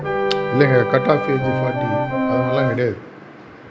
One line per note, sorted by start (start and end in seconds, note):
0.00 1.41 G3
0.00 1.40 G4
0.00 1.38 B4
0.00 2.78 G5
1.38 2.09 C3
1.38 1.74 D#4
1.38 1.72 C5
1.73 2.08 D4
1.73 2.07 D5
2.08 2.77 C4
2.08 2.78 C4
2.08 2.78 D#5